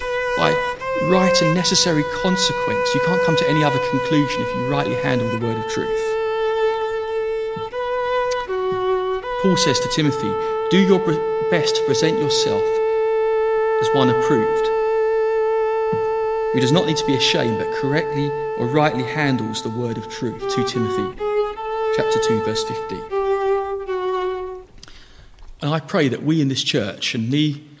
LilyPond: \new Staff \with { instrumentName = "violin" } { \time 4/4 \tempo 4 = 78 b'4 c''4 b'2~ | b'2. a'4~ | a'2 b'4 fis'4 | b'4 a'2.~ |
a'1~ | a'1~ | a'2~ a'8 g'8 fis'8 gis'8 | a'2 g'4 fis'4 | }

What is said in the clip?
By right and necessary consequence, you can't come to any other conclusion if you rightly handle the word of truth. Paul says to Timothy, Do your best to present yourself as one approved who does not need to be ashamed, but correctly or rightly handles the word of truth. 2 Timothy chapter 2, verse 15. And I pray that we in this church, and me